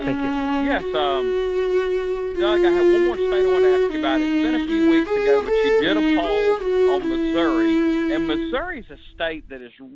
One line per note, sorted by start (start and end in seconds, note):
0.00 0.78 C#4
0.79 2.35 F#4
2.35 3.13 F4
3.14 3.89 F#4
3.89 4.67 D#4
4.68 5.06 E4
5.06 5.45 G#4
5.47 5.85 A4
5.85 6.23 D#4
6.23 6.60 G#4
6.60 6.99 F#4
7.02 8.57 E4